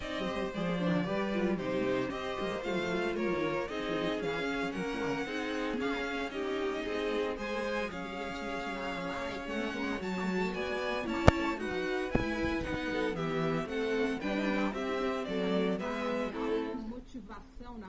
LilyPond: <<
  \new Staff \with { instrumentName = "violin" } { \time 4/4 \tempo 4 = 114 dis''4 d''2 c''4 | dis''4 f''4 cis''4 dis''4 | f''4 fis''2 f''4 | dis''2 gis''4 f''4~ |
f''2 fis''4 a''4 | gis''4 a''4 fis''4 gis''4 | fis''4 e''4 fis''4 g''4 | e''4 d''4 e''4 a'4 | }
  \new Staff \with { instrumentName = "violin" } { \time 4/4 d''8 c''4. b'4 g'4 | c''2 ais'4 gis'4~ | gis'4 ais'4 gis'2 | g'4 gis'4 c''4 cis''4~ |
cis''1 | d''4 cis''4 b'2~ | b'8 a'8 g'4 a'4 b'4 | g'4 a'4 b'4 e'4 | }
  \new Staff \with { instrumentName = "viola" } { \time 4/4 dis'8 g'8 gis'8 d'8 g'8 f'8 dis'4 | g'4 f'2 dis'4 | cis'2 dis'4 cis'4 | dis'2 gis'2~ |
gis'2 cis'4 fis'4~ | fis'4 e'4 fis'4 e'4 | dis'4 b4 c'4 d'4 | c'2 b4 c'4 | }
  \new Staff \with { instrumentName = "cello" } { \time 4/4 c'4 f4 g4 c4 | c'8 ais8 a4 ais4 c'4 | cis'4 ais4 c'4 cis'4~ | cis'4 c'4 gis4 cis'4~ |
cis'2 a8 gis8 fis4 | b4 cis'4 dis'4 e'4 | b4 e4 a4 g4 | c'4 fis4 gis4 a4 | }
>>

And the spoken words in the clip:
deixar isso muito claro. Ela existe independente do meio, se presencial ou virtual. Márcia, nossa vida, como você trouxe brilhantemente na live, mudou radicalmente, assim como a forma como a gente aprende. Considerando a autorresponsabilidade, a automotivação na